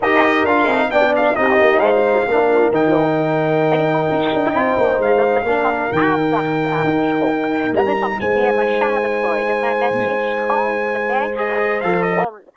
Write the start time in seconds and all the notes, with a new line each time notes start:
0.00 D#4 G4 A#4 D#5
0.43 D4 F4 F5
0.66 C4 D#4
0.89 B3 D4 D5 G5
1.16 F5
1.35 C4 D#4 G4 D#5
1.60 A#3
1.79 G#3 C5 F5
2.27 A#3 D4 A#4
2.71 D#3 D#4 G5
4.09 D#4
4.34 D4
4.53 C4 C5
4.77 A#3
4.98 G#3 F5
5.43 A#3 D4 A#4
5.90 D#3 D#4 G5
6.84 D#4
7.73 G3 A#5
8.20 G#3 C5 G#5
11.35 G#4 D#5
11.80 F3 A4 F5
12.02 D#5